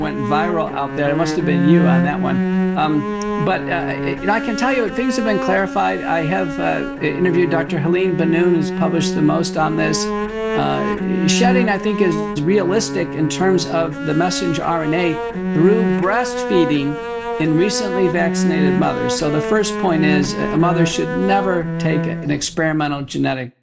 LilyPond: \new Staff \with { instrumentName = "cello" } { \time 4/4 \tempo 4 = 86 gis4 cis8 dis8 f4 fis4 | gis4 cis4 cis'4 c'4 | cis'2 cis4 fis4~ | fis4.~ fis16 gis4 a8 gis8 fis16~ |
fis8. gis4 cis2~ cis16 | cis'4 ais4 fis4 b4 | ais4 b4 fis4 b8 a8 | gis8 fis8 gis8 e8 b4 e4 | }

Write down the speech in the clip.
went viral out there. It must have been you on that one. Um, but uh, I can tell you things have been clarified. I have uh, interviewed Dr. Helene Banoun, who's published the most on this. Uh, shedding, I think, is realistic in terms of the messenger RNA through breastfeeding in recently vaccinated mothers. So the first point is a mother should never take an experimental genetic